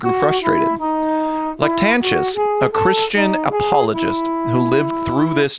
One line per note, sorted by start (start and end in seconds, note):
0.02 0.40 F#4
0.40 0.77 E4
0.77 1.55 D#4
1.56 1.95 E4
1.99 2.33 F#4
2.33 2.70 G#4
2.70 3.09 A4
3.12 3.49 D#4
3.49 3.87 G#4
3.88 5.44 E4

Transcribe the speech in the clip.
grew frustrated. Lactantius, a Christian apologist who lived through this